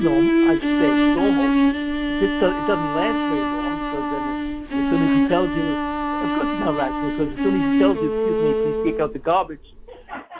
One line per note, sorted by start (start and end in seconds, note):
0.00 0.59 E4
0.62 1.17 D4
1.17 1.72 C#4
1.72 4.66 D4
4.71 5.29 C#4
5.29 7.34 D4
7.37 7.94 C#4
7.94 9.12 A3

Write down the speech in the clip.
normal. I should say it's normal. But this does, it doesn't last very long because then as soon as he tells you of course it's not rational because as soon as he tells you, excuse me, please take out the garbage,